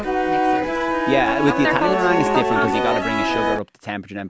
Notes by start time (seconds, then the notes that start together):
0.00 D#4 F#4 B4 F#5
0.62 E4 G#5
0.91 D#4
1.21 C#4 C#5
1.52 B3
1.82 A3 F#4 A5
2.09 G#3
2.38 A3
2.70 B3 D#5
2.98 C#4 E4 E5 G#5
3.28 B3 D#5